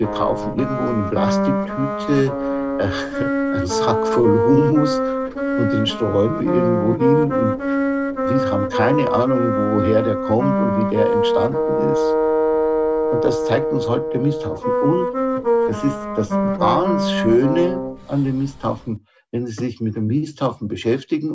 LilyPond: \new Staff \with { instrumentName = "bassoon" } { \time 4/4 \tempo 4 = 107 gis,4 gis4 g4 gis4 | cis4. cis'4 a4 ais8~ | ais8 c'4 cis'4 gis4 f8~ | f8 ais8 c'8 cis'4 c'4 b8~ |
b8 c'2 g4 ais8~ | ais8 dis2.~ dis8~ | dis2 b4 c'8 ais8 | gis4 g8 f8 g4 c4 | }